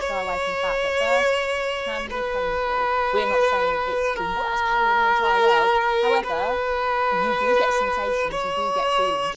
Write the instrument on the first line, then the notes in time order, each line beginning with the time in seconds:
violin
0.00 C#5
2.10 B4
4.16 A#4
6.23 B4
8.31 C#5